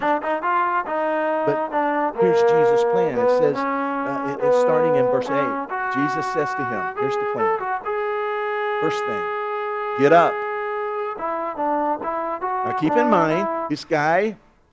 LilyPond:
\new Staff \with { instrumentName = "trombone" } { \time 4/4 \tempo 4 = 140 d'8 dis'8 f'4 dis'2 | d'4 ais2~ ais16 b8.~ | b16 cis'2 b4.~ b16~ | b16 cis'4 fis'2~ fis'8.~ |
fis'16 gis'4 a'8 fis'8 gis'4.~ gis'16~ | gis'1~ | gis'2 e'4 d'4 | e'4 fis'4 d'4 e'4 | }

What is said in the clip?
But here's Jesus' plan. It says, uh, it's starting in verse 8. Jesus says to him, Here's the plan. First thing, get up. Now keep in mind, this guy